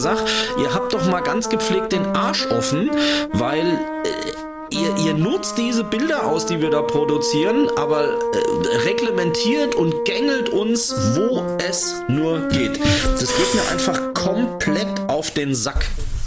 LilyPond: \new Staff \with { instrumentName = "bassoon" } { \time 4/4 \tempo 4 = 127 a4 b4 c'8 b8 a4 | g4 c'4 d'4 dis'4~ | dis'2 g4 gis4~ | gis4 a4 ais2~ |
ais1~ | ais2. c'4 | f4 f'4 cis'4 d'8 c'8 | b4 c'4 f4 g4 | }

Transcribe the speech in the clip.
sag, ihr habt doch mal ganz gepflegt den Arsch offen, weil äh, ihr, ihr nutzt diese Bilder aus, die wir da produzieren, aber äh, reglementiert und gängelt uns, wo es nur geht. Das geht mir einfach komplett auf den Sack.